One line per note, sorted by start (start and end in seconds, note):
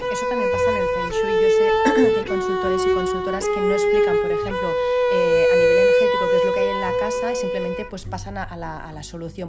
0.00 1.10 B4
1.10 2.23 A4
2.27 3.40 F#4
3.41 4.49 G#4
4.49 7.89 B4